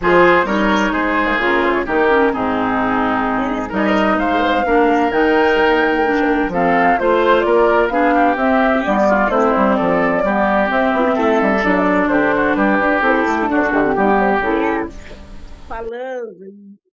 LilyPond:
<<
  \new Staff \with { instrumentName = "flute" } { \time 4/4 \tempo 4 = 129 c''4 cis''4 c''4 ais'8 c''16 cis''16 | ais'4 gis'2. | dis''4 f''2 g''4~ | g''2 f''4 c''4 |
d''4 f''4 e''4 d''4 | c''4 d''2 e''4~ | e''4 d''4 c''4 b'4 | a'4. g'4. a'4 | }
  \new Staff \with { instrumentName = "oboe" } { \time 4/4 gis'4 ais'4 gis'2 | g'4 dis'2. | ais'4 c''4 ais'2~ | ais'2 a'4 c''4 |
ais'4 gis'8 g'2 f'8 | e'4 a'4 g'2 | a'2 g'8 fis'8 g'4~ | g'4 fis'4 g'2 | }
  \new Staff \with { instrumentName = "clarinet" } { \time 4/4 f'4 dis'2 f'4 | dis'8 cis'8 c'2. | dis'2 d'4 dis'4~ | dis'4 d'4 c'4 f'4~ |
f'4 d'4 c'4 b4 | c'2 b4 c'4~ | c'4 d'2. | e'4 d'8. c'16 b4 e'4 | }
  \new Staff \with { instrumentName = "bassoon" } { \time 4/4 f4 g4 gis4 cis4 | dis4 gis,2. | g4 gis4 ais4 dis4~ | dis2 f4 a4 |
ais4 b4 c'4 g4 | a8 g8 f4 g4 c'8 b8 | a8 g8 fis4 d4 g8 d'8 | c'8 a8 d'8 d8 g4 cis4 | }
>>